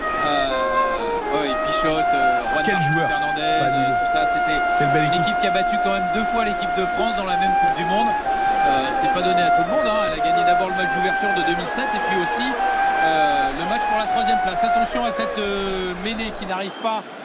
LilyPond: \new Staff \with { instrumentName = "flute" } { \time 4/4 \tempo 4 = 124 dis''4 c''4 ais'8 gis'8 dis''4 | f''4 g''2 f''4~ | f''1~ | f''2. g''4 |
gis''4 g''4~ g''16 gis''16 g''8 f''4 | dis''4 f''4 g''2 | gis''2 g''2 | gis''4 fis''4 f''8. dis''16 cis''4 | }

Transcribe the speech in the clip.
Euh, ouais, Pichotte, euh, Quel joueur. Fernandez, euh, tout ça. C'était une équipe. qui a battu quand même deux fois l'équipe de France dans la même Coupe du Monde. C'est pas donné à tout le monde. Hein. Elle a gagné d'abord le match d'ouverture de 2007 et puis aussi le match pour la troisième place. Attention à cette mêlée qui n'arrive pas